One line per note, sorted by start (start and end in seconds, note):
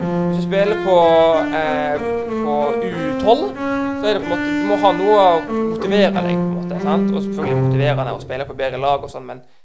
0.00 0.64 F3
0.64 0.96 F4
1.01 1.31 E4
1.31 1.62 D4
1.62 1.94 C4
1.96 2.28 A#3
2.28 2.61 A3
2.61 2.93 A#3
2.94 3.55 C4
3.55 4.19 C#4
4.22 5.48 D4
5.48 5.80 A3
5.84 6.15 G3
6.15 6.77 F3
6.77 7.42 G3
7.44 8.09 C3